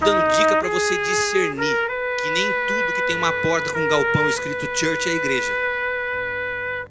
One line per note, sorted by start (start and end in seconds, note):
0.01 0.62 D#4
0.62 1.56 G#4
1.57 1.88 A#4
1.88 3.74 B4
3.74 4.36 A#4
4.36 6.86 B4